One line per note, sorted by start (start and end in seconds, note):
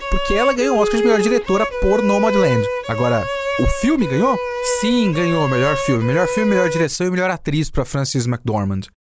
0.00 0.57 C#5
0.58 1.43 G#4
1.45 1.70 C#5
1.70 2.83 B4
2.83 3.97 C#5
3.98 5.12 B4
5.12 5.98 C#5
6.00 6.85 B4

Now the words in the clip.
Porque ela ganhou o Oscar de melhor diretora por Nomadland. Agora, o filme ganhou? Sim, ganhou melhor filme. Melhor filme, melhor direção e melhor atriz para Frances McDormand.